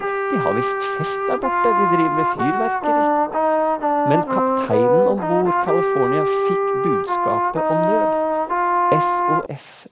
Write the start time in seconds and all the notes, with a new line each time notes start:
0.00 G4
1.42 F4
2.38 F#4
2.82 D4
3.33 D#4
3.80 D4
4.26 C4
4.68 B3
5.21 D#4
5.45 F4
5.66 G4
7.07 F4
7.55 D#4
8.49 F4